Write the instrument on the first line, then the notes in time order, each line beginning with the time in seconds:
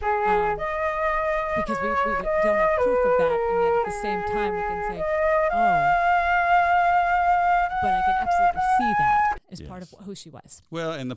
flute
0.01 G#4
0.57 D#5
1.67 C#5
2.22 D#5
2.77 B4
3.29 A#4
3.83 G#4
4.96 D#5
5.49 F5
7.69 F#5
8.24 F5
8.54 F#5
8.79 G#5